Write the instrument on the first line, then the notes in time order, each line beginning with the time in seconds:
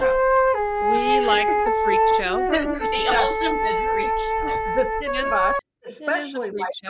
flute
0.00 C5
0.54 G#4
1.65 A4
2.25 F#4
2.49 D4
2.80 A4
5.04 C#5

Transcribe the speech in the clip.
show we like the freak show the Yes. ultimate freak show The it three is of us, especially freak like show.